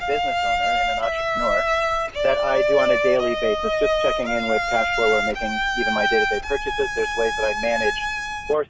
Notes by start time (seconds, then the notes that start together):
0.00 F5
1.01 E5
2.14 D5
3.19 D#5
4.26 F5
5.35 G5
6.42 G#5